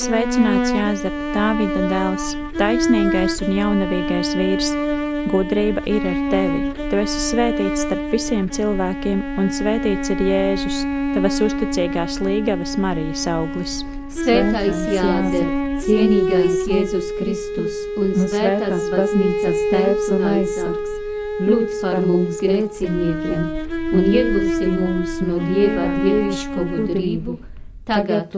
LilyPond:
\new Staff \with { instrumentName = "viola" } { \time 4/4 \tempo 4 = 71 b4 d'2 e'4 | d'2. cis'4 | d'2 cis'2~ | cis'1~ |
cis'8. e'8 dis'8 cis'4 fis'4 gis'16~ | gis'1~ | gis'2. dis'4 | e'2 cis'2 | }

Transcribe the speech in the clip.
sveicināts Jāzep, Dāvida dēls, taisnīgais un jaunavīgais vīrs Gudrība ir ar tevi. Tu esi svētīts starp visiem cilvēkiem, un svētīts ir Jēzus, tavas uzticīgās līgavas Marijas auglis. Svētais Jāzep, cienīgais Jēzus Kristus un svētās baznīcas tēvs un aizsargs, lūdz par mums grēciniekiem un iegusti mums no Dieva dievišķo gudrību, tagad